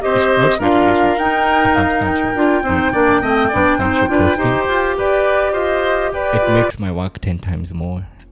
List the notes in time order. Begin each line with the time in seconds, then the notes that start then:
0.00 C4 G4 C5 D#5
0.58 D4 F4 A#4 F5
1.17 D#4 G5
1.74 F5
2.05 G5
2.34 D4 F4
2.62 C4 D#4 C5
2.92 A#3 D4 D5
3.21 A3 C4 D#5
3.48 B3 D4 D5
3.77 C4 D#4 C5
4.07 D4 F4 B4
4.36 D#4 G4 C5
4.68 F4
4.97 G4 B4 D5
5.52 F4 C5 D#5
6.11 G4 B4 D5
6.41 F4